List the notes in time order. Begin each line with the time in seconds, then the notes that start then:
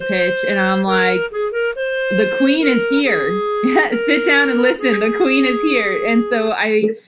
0.00 C5
0.87 A#4
1.31 G#4
1.52 A#4
1.75 C5
2.60 A#4
3.04 G#4
3.89 A#4
4.78 G#4